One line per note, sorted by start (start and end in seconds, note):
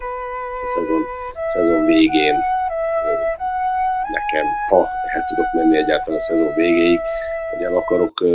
0.00 1.34 B4
1.35 2.02 E5
2.06 2.69 F#5
2.69 3.36 E5
3.37 4.04 F#5
4.04 4.71 G#5
4.72 6.06 F#5
6.09 8.09 E5